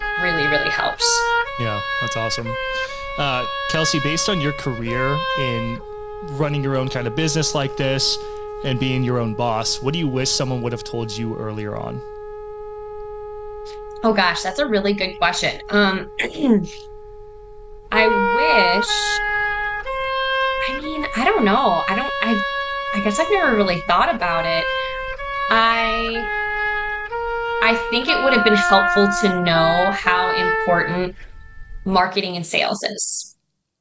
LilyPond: \new Staff \with { instrumentName = "oboe" } { \time 4/4 \tempo 4 = 62 gis'4 ais'8 cis''4 c''8 cis''4~ | cis''4 c''4 gis'2~ | gis'1~ | gis'1~ |
gis'2~ gis'8 ais'4 gis'8~ | gis'8 c''4 cis''2~ cis''8~ | cis''4 c''4 cis''8 dis''8 gis'4 | ais'4 f'4. g'8 a'4 | }